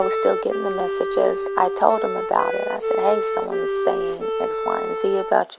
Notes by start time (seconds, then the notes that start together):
0.00 A4
0.48 G4
1.86 A4
2.35 B4
2.80 A4
3.48 G4
4.17 A4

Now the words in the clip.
was still getting the messages, I told him about it. I said, "Hey, someone's saying X, Y, and Z about